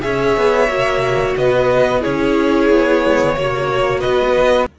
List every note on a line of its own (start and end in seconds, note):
0.00 0.37 C#4
0.00 0.67 G#4
0.00 1.37 C#5
0.00 1.35 E5
0.37 0.68 B3
0.67 1.34 A#3
0.67 2.00 F#4
1.37 2.03 B3
1.37 2.01 B4
1.37 2.02 D#5
2.00 2.69 C#4
2.00 3.33 E4
2.00 3.34 G#4
2.00 3.99 C#5
2.69 3.36 B3
3.36 4.03 A#3
3.36 4.67 F#4
3.36 4.00 C#5
3.99 4.67 B3
3.99 4.66 B4
3.99 4.66 D#5